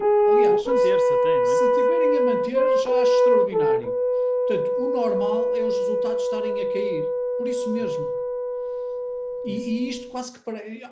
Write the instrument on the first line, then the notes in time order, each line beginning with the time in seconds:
horn
0.00 G#4
0.65 B4
2.54 C5
2.86 B4
3.52 A4
3.82 B4